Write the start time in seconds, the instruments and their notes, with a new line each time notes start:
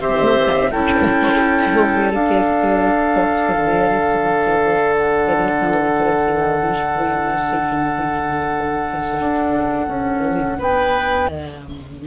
0.00 bassoon C4, clarinet G4, oboe C5, flute E5
0.70 bassoon C#4, clarinet E4, oboe A4, flute G5
2.13 clarinet D4, bassoon D4, flute F5
3.55 bassoon D3
4.96 flute F#5
9.19 bassoon D4
9.87 bassoon C#4
10.58 bassoon B3, oboe B4, flute G5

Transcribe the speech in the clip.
bom, Nunca vou, é. vou ver o que é que, que, posso fazer e sobretudo a direção da leitura aqui de alguns poemas, enfim, não coincidir com o que já foi uh, lido. Um,